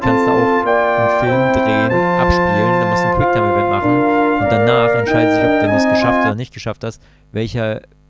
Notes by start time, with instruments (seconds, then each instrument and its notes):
0.00 tuba C4, trombone F4, horn A4, trumpet A5
0.62 tuba A#3, horn D5, trumpet G5
1.26 tuba C4, trombone E4, horn C5
1.89 tuba F3, trombone F4, trumpet A5
3.17 tuba F4, trumpet F5
3.80 tuba D4, horn A#4
4.39 trombone A#4, horn D5
4.45 tuba A#3
5.06 tuba D#4, horn D#5, trumpet G5
5.39 tuba D4
5.67 tuba C4, trombone D#4, trumpet G#5
6.00 trombone F4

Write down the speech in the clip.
Kannst du auch einen Film drehen, abspielen, dann musst du ein Quicktime-Event machen und danach entscheidet sich, ob, wenn du es geschafft oder nicht geschafft hast, welcher,